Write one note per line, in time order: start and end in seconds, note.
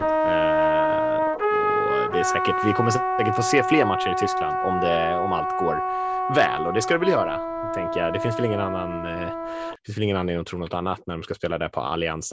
0.00 1.38 D#4
1.40 2.09 G#4
2.11 6.99 F#4
6.99 9.75 E4